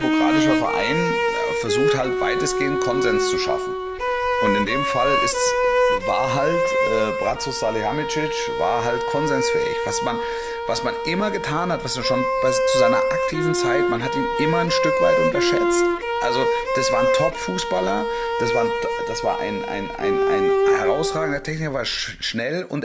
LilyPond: \new Staff \with { instrumentName = "violin" } { \time 4/4 \tempo 4 = 90 dis'4 ais'4. gis'8 fis'4~ | fis'2 b'4 cis''4 | b'4 c''2 ais'4~ | ais'1~ |
ais'2 c''2 | f'4 ais'4 c''4 f'4 | ais'4 c''4 ais'2~ | ais'2 g'2 | }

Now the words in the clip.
demokratischer Verein äh, versucht halt weitestgehend Konsens zu schaffen. Und in dem Fall ist war halt äh, Brazos Salihamidzic war halt konsensfähig. Was man was man immer getan hat, was er schon bei, zu seiner aktiven Zeit, man hat ihn immer ein Stück weit unterschätzt. Also das war ein Top-Fußballer, das war, ein, das war ein, ein, ein, ein herausragender Techniker, war sch schnell und